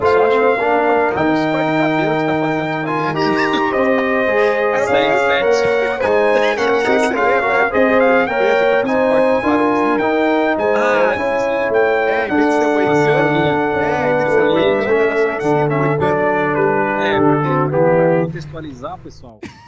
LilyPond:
<<
  \new Staff \with { instrumentName = "trumpet" } { \time 4/4 \tempo 4 = 105 f''2 g''2~ | g''4 gis''8 ais''4 dis''4.~ | dis''8 f''4 fis''4 gis''4 fis''8~ | fis''8 f''4 dis''8 f''8 g''4 gis''8~ |
gis''4. g''4 gis''4.~ | gis''8 g''4 fis''2~ fis''8~ | fis''4. e''4. fis''8 e''8 | d''4 b'4 a'4 g'4 | }
  \new Staff \with { instrumentName = "horn" } { \time 4/4 c''4 ais'2.~ | ais'2~ ais'8 c''4.~ | c''8 cis''2 c''4 ais'8~ | ais'8 gis'8 ais'8 c''4 cis''4 c''8~ |
c''8 ais'2 c''4 cis''8~ | cis''4. a'2~ a'8~ | a'8 b'4. a'2~ | a'4. g'4 fis'8 e'4 | }
  \new Staff \with { instrumentName = "trombone" } { \time 4/4 f'8 c'8 d'4 dis'2~ | dis'4 f'8 g'2 gis'8~ | gis'4. ais'4 dis'4 cis'8 | dis'8 f'8 fis'8 gis'4 ais'4 dis'8~ |
dis'8 f'4 dis'2 e'8~ | e'4. d'2~ d'8~ | d'2 cis'4 d'8 cis'8 | d'2~ d'8 c'8 b4 | }
  \new Staff \with { instrumentName = "tuba" } { \time 4/4 a4 ais4 dis2~ | dis4. dis'4 c'4 gis8~ | gis8 cis'4 ais4 gis4 ais8 | c'8 cis'4 c'4 ais4 c'8~ |
c'8 d'4 dis'4 gis4 cis'8~ | cis'8 a4 d'4 d4 d'8 | cis'8 b8 a8 g8 a4 d4 | fis4 g4 d4 e4 | }
>>